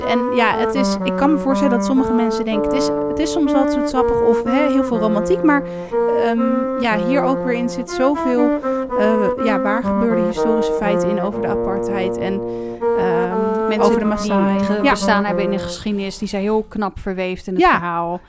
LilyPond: \new Staff \with { instrumentName = "bassoon" } { \time 4/4 \tempo 4 = 122 b4 a8 g8 fis4 g4 | a4 d2 d'4 | ais4 c'4 f2 | ais4 c'4 f2 |
f'8 e'8 d'8 c'8 b4 c'4 | g8 f8 dis4 f4 ais,4~ | ais,2 ais4 a4 | ais8 gis8 g4 gis8 g8 f4 | }